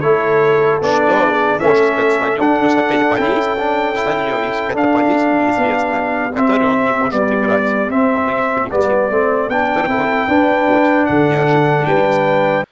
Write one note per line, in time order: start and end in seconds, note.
0.00 0.80 A3
0.00 0.81 E4
0.00 1.19 A4
0.00 0.79 C#5
0.80 1.59 B3
0.80 1.59 D4
0.80 1.59 D5
1.21 1.61 G#4
1.59 2.38 A3
1.59 2.38 C#4
1.59 5.55 A4
1.59 2.38 E5
2.38 3.17 D4
2.38 3.16 F#5
3.16 4.75 C#4
3.16 3.56 E4
3.16 4.74 G5
3.58 3.94 D4
3.94 4.73 E4
4.73 6.31 D4
4.73 5.54 D4
4.73 6.34 F5
5.55 6.35 B3
5.55 9.89 G4
6.35 7.11 C4
6.35 7.12 C4
6.35 7.11 E5
7.11 7.90 G3
7.11 7.89 B3
7.11 7.90 D5
7.89 8.68 C4
7.89 8.69 C4
7.89 8.69 E5
8.71 9.10 G3
8.71 9.10 B3
8.71 9.49 D5
9.10 9.48 A3
9.10 9.50 C4
9.48 9.87 B3
9.48 9.88 D4
9.48 11.05 G5
9.87 10.26 C4
9.87 10.28 E4
9.87 10.27 A4
10.27 11.06 D4
10.27 12.64 D4
10.27 11.06 B4
11.05 11.85 D3
11.05 11.87 A4
11.05 11.84 F#5
11.85 12.64 G3
11.85 12.64 B4
11.85 12.64 G5